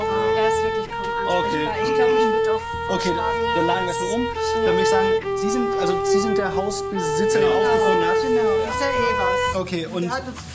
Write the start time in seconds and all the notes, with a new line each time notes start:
0.00 A4
0.89 A#4
1.73 A4
2.60 A#4
4.34 A4
5.23 G4
6.94 A4
8.68 B4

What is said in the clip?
ansprechbar. Er ist wirklich kaum Okay. ansprechbar. Ich glaube, ich würde auch Okay, vorschlagen... dann lagen wir es mir um. Ja. Dann würde ich sagen, Sie sind, also Sie sind der Hausbesitzer, der ihn Genau, aufgefunden hat. Genau, das ist der Evers. Okay, und- der, hat uns,